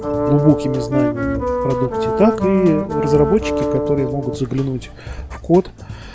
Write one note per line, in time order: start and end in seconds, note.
0.00 0.88 D3
0.89 1.14 D4
1.14 1.38 C#4
1.38 1.89 B3
1.89 2.38 A3
2.38 2.87 G3
2.87 3.38 A3
3.39 4.40 D3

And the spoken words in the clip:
глубокими знаниями в продукте, так и разработчики, которые могут заглянуть в код